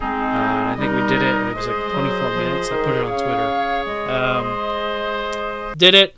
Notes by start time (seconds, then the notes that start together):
0.00 G#3 C4 D#4 G#4
0.74 G3 D#4 A#4 D#5
1.53 G#3 G#4 C5
1.91 F#3
2.34 F3
2.69 D#3
3.06 C#3 C#5 F5
3.85 G#3 D#5
4.23 C5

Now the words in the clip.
uh, and I think we did it. It was like 24 minutes. I put it on Twitter. Um, did it.